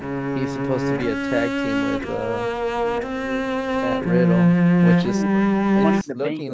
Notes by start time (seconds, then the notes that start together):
0.00 C#3
1.01 C#4
2.03 A#3
3.02 C4
4.05 F3
5.04 G3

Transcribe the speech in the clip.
he's supposed to be a tag team with uh Matt Riddle. Matt Riddle, which is Money it's looking Bank.